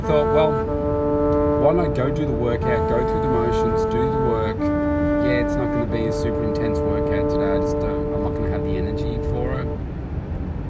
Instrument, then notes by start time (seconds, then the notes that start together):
bassoon
0.01 A3
0.65 D3
2.60 A3
4.57 D4
5.87 D3